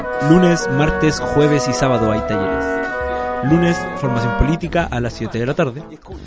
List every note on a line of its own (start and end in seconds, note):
0.00 0.57 B3
0.00 0.62 B3
0.00 1.74 F#4
0.00 0.59 D#5
0.59 1.18 F#3
0.59 1.16 A#3
0.59 1.17 C#5
1.17 2.30 B3
1.17 2.32 B3
1.17 1.75 D#5
1.75 2.29 E4
1.75 2.88 E5
2.29 2.87 A#3
2.29 2.89 C#4
2.29 3.43 F#4
2.88 4.03 B3
2.88 3.45 B3
2.88 3.45 D#5
3.43 4.02 F3
3.43 4.01 G#4
3.43 4.61 C#5
4.01 4.59 G3
4.01 4.61 A#3
4.01 4.58 A#4